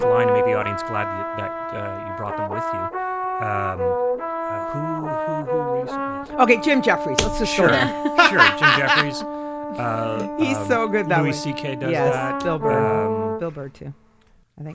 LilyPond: \new Staff \with { instrumentName = "trombone" } { \time 4/4 \tempo 4 = 143 b4. e'2~ e'8~ | e'4. dis'8 e'4 fis'4~ | fis'4 b4 e'2 | dis'4 b4 cis'4 d'4~ |
d'1~ | d'1~ | d'1~ | d'8 b8 cis'4 a2 | }